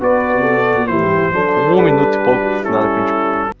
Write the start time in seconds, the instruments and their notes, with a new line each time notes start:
0.00 tuba B3, trombone F#4, horn B4, trumpet D5
0.41 horn A4
0.87 tuba E3, trombone E4, horn G4, trumpet C5
1.32 tuba F#3, trombone D4, horn A4
1.74 tuba G3, trumpet B4
2.18 horn G4
2.42 horn F#4
2.60 trombone C#4, horn E4, trumpet A4